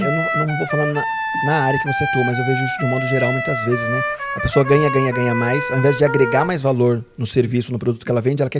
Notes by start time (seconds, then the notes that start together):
0.00 E5
0.47 F#5
0.68 D5
0.94 A5
1.85 G5
2.32 F#5
2.78 E5
3.70 D5
4.18 C#5
4.38 D5
4.51 E5
4.64 C#5
5.11 B4
6.05 A#4